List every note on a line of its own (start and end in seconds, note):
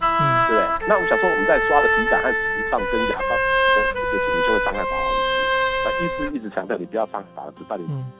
0.00 0.79 E4
0.80 2.77 A4
2.77 3.16 B4
3.18 3.94 C5
3.94 4.73 B4
4.73 6.31 C5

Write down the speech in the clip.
嗯，对不对？那我们想说，我们在刷的体感和时尚跟牙膏牙齿接触，你就会伤害珐琅质。那医师一直强调，你不要伤害珐琅质，不然你